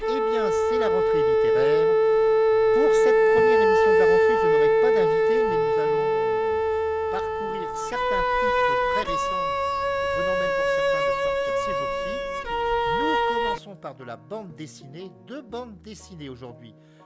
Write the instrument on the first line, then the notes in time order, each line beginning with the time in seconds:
violin
0.00 A4
7.91 B4
9.05 C#5
12.44 A#4